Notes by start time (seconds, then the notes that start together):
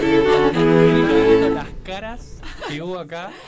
0.00 C#3 E4 A4
0.24 D3 D4 F#4
0.39 C#4
0.53 E3 B3 E4 G#4
1.06 A2 C#4 A4